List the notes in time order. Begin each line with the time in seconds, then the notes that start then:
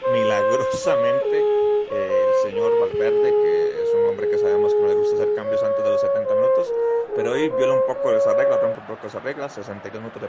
0.01 C5
0.81 C#5
1.22 G#4
1.88 C#5
2.08 C5
2.52 A#4
2.90 G#4
3.74 A#4
4.16 G#4
5.41 C#5
6.24 C5
6.66 A#4
7.08 G#4
7.30 A#4
7.49 C5
7.92 C#5